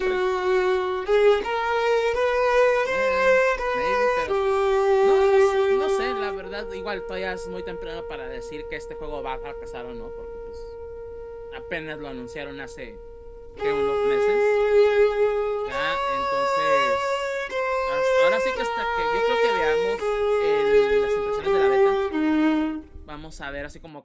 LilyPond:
\new Staff \with { instrumentName = "violin" } { \time 4/4 \tempo 4 = 84 fis'4. gis'8 ais'4 b'4 | c''4 b'4 g'2~ | g'4 ais'2.~ | ais'1~ |
ais'2. gis'4~ | gis'2 cis''2~ | cis''8 c''4. ais'2 | gis'2 g'4 dis'4 | }